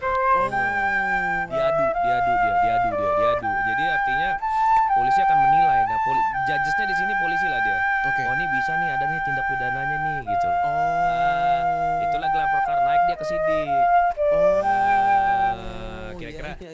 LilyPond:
\new Staff \with { instrumentName = "flute" } { \time 4/4 \tempo 4 = 123 c''4 g''2 e''4 | f''2 d''4 g''4~ | g''4 a''4 g''2 | a''4 g''2.~ |
g''1~ | g''4 f''2.~ | f''4 g''4 f''4 dis''4 | f''4 d''4 g''2 | }